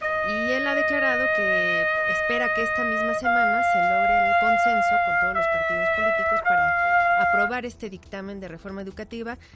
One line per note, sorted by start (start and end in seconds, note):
0.00 3.22 D#5
3.23 5.34 F5
5.34 6.41 E5
6.44 7.50 F5